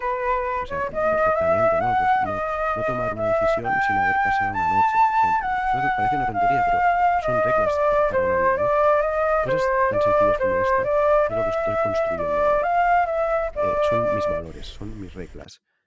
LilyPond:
\new Staff \with { instrumentName = "flute" } { \time 4/4 \tempo 4 = 133 b'4. cis''8 dis''4 e''4 | fis''4 dis''2 e''4 | g''2 a''2 | fis''2 f''2 |
dis''4 d''4 c''4 d''4 | dis''4 c''4 d''4 c''4 | d''4 e''2 d''4 | f''4 e''4 d''2 | }